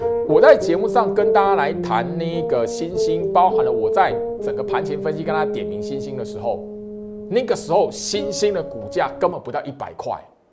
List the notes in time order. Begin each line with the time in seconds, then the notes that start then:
0.00 A#3
0.28 A3
0.59 G3
1.19 A3
1.45 G3
1.73 F3
2.31 A#3
2.93 A3
3.19 G3
3.49 A3
4.09 A#3
4.38 G#3
4.67 G3
5.24 G#3
8.15 C#4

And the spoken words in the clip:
我在节目上跟大家来谈那个新兴，包含了我在整个盘前分析跟大家点名新兴的时候，那个时候新兴的股价根本不到一百块。